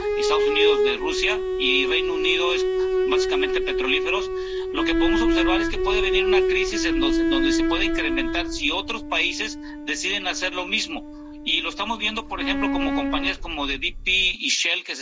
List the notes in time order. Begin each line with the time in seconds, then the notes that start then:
0.00 G#4
0.97 F#4
4.76 E4
5.74 F#4
6.71 E4
8.58 D4
12.37 C#4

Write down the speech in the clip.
Estados Unidos de Rusia y Reino Unido es básicamente petrolíferos. Lo que podemos observar es que puede venir una crisis en donde, donde se puede incrementar si otros países deciden hacer lo mismo. Y lo estamos viendo, por ejemplo, como compañías como de BP y Shell que se